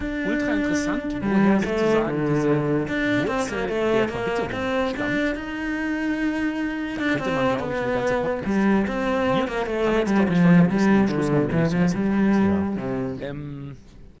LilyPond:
\new Staff \with { instrumentName = "cello" } { \time 4/4 \tempo 4 = 146 d'2. g4 | a4 d2 d'4 | c'8 ais8 a4 ais4 c'4 | d'4 dis'2.~ |
dis'4 d'8 c'4 b4.~ | b8 g4 c'4. ais8 a8~ | a8 g8 f4 g4 d4 | e8 f8 g2 c4 | }